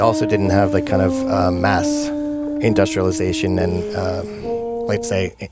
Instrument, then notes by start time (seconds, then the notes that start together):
tuba
0.00 D#4
0.44 D4
0.88 C4
1.76 D4
2.66 D#4
3.53 G#3
4.43 A#3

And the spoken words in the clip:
also didn't have like kind of uh, mass industrialization and uh, let's say